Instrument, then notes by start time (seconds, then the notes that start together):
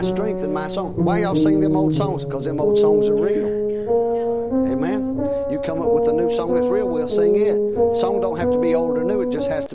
tuba
0.00 F#3
0.97 F3
1.31 D#3
1.94 C#3
2.60 G#3
3.86 A#3
4.50 C4
5.17 C#4
5.83 A#3
6.48 B3
7.09 G#3
7.75 A#3
8.40 B3
9.37 C#4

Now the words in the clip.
strength and my song. Why y'all sing them old songs? Because them old songs are real. Amen. You come up with a new song that's real, we'll sing it. Song don't have to be old or new, it just has to